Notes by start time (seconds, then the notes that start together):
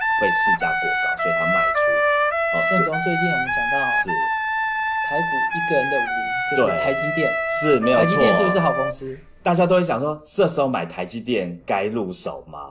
0.00 A5
0.60 F#5
1.17 E5
1.74 D5
2.31 E5
2.92 F#5
3.46 G#5
4.07 A5
5.50 G#5
6.07 F#5
6.67 E5
7.81 D5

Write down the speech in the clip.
会市价过高，所以它卖出。好、盛中最近我们讲到是台股一个人的武林，就是台积电。是没有错，台积电是不是好公司？大家都会想说，这时候买台积电该入手吗？